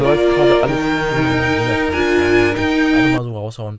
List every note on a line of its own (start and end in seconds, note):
0.00 0.67 A#3
0.00 0.63 F4
0.00 3.16 A#4
0.00 0.66 D5
0.63 1.30 D#3
0.63 1.90 D#4
0.63 1.91 G5
1.30 1.93 D#4
1.91 2.56 D4
1.91 2.53 F4
1.91 2.54 G#5
2.53 3.16 D#4
2.53 3.18 D#4
2.53 3.18 G5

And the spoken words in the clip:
läuft gerade alles schön. Ey, bei mir läuft alles, ja. Muss ich echt einfach mal so raushauen.